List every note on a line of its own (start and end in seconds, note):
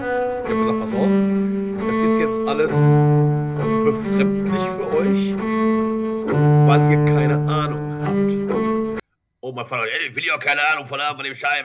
0.00 0.45 B3
0.48 0.90 A3
0.90 1.80 G3
1.81 2.70 A3
2.71 3.60 D3
3.62 4.03 A3
4.03 4.48 G3
4.48 4.93 F#3
4.94 5.39 G3
5.39 6.29 A3
6.31 8.05 D3
8.05 8.50 G3
8.54 8.98 A3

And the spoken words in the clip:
Ich habe gesagt, pass auf, das ist jetzt alles befremdlich für euch, weil ihr keine Ahnung habt. Und mein Vater, ey, ich will ja auch keine Ahnung von, von dem Scheiß.